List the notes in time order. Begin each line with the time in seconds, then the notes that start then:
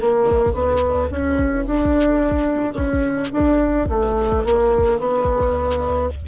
0.00 A#3
0.53 B3
1.10 C#4
1.66 D4
2.74 C#4
3.32 D4
3.89 A3
4.44 A#3
4.99 B3